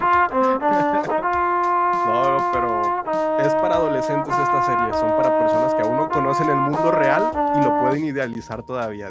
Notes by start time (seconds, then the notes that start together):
0.00 F4
0.30 C4
0.60 D4
1.10 D#4
1.22 F4
3.05 D#4
4.29 F4
4.90 D#4
6.10 F4
6.75 D#4
7.34 D4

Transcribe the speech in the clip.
No, no, pero es para adolescentes esta serie. Son para personas que aún no conocen el mundo real y lo pueden idealizar todavía.